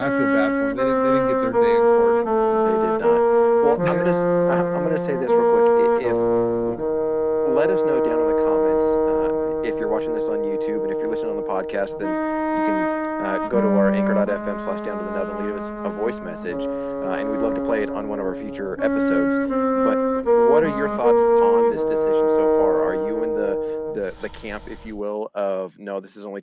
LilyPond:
\new Staff \with { instrumentName = "bassoon" } { \time 4/4 \tempo 4 = 80 cis'4 c'4 ais4 a4 | ais4 f2 ais4 | ais,4 dis2.~ | dis1 |
dis'2 g4 gis4~ | gis2 cis2~ | cis4 cis'4 c'4 ais8 gis8 | ais4 dis2. | }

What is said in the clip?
I feel bad for them. They didn't. They didn't get their day in court. They did not. Well, I'm gonna uh, I'm gonna say this real quick. If let us know down in the comments uh, if you're watching this on YouTube and if you're listening on the podcast, then you can uh, go to our anchor.fm slash down to the nub and leave us a voice message, uh, and we'd love to play it on one of our future episodes. But what are your thoughts on this decision so far? Are you in the the the camp, if you will, of no, this is only